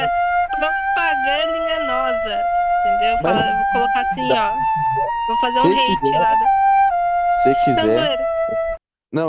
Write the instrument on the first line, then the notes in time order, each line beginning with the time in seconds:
flute
0.00 F5
0.48 G5
1.37 E5
2.30 F5
3.23 G5
4.16 A5
5.06 A#5
6.00 A5
6.44 G5
6.90 F5
7.84 E5